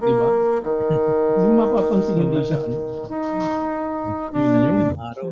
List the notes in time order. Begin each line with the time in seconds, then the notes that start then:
0.00 A#3
0.63 D#3
3.08 D#4
4.32 D4